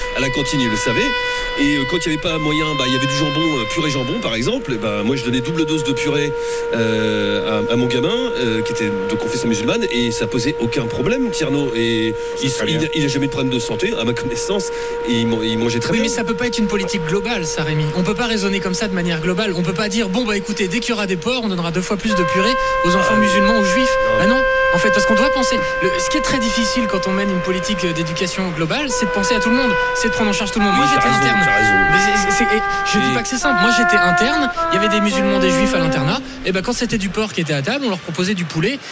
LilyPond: \new Staff \with { instrumentName = "oboe" } { \time 4/4 \tempo 4 = 53 b'2 c''2 | ais'1~ | ais'1~ | ais'1~ |
ais'2.~ ais'8 c''8~ | c''1~ | c''4. b'4. g'4~ | g'4. f'4 e'8 c'4 | }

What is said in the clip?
À la cantine, ils le savaient. Et quand il n'y avait pas moyen, bah, il y avait du jambon, purée jambon par exemple. Bah, moi, je donnais double dose de purée à, mon gamin qui était de confession musulmane et ça posait aucun problème, Tierno. Il, très il, bien. a, il a jamais eu de problème de santé, à ma connaissance. Et il, man- il mangeait très Oui, bien. mais ça peut pas être une politique globale, ça, Rémi. On peut pas raisonner comme ça de manière globale. On peut pas dire, bon, bah écoutez, dès qu'il y aura des porcs, on donnera deux fois plus de purée aux enfants Ah, oui. musulmans ou juifs. Non. Ah non, en fait, parce qu'on doit penser. Le, ce qui est très difficile quand on mène une politique d'éducation globale, c'est de penser à tout le monde, c'est de prendre en charge tout le monde. Oui, Moi, j'étais interne. Mais c'est- et je Et- dis pas que c'est simple. Moi, j'étais interne. Il y avait des musulmans, des juifs à l'internat. Et ben, quand c'était du porc qui était à table, on leur proposait du poulet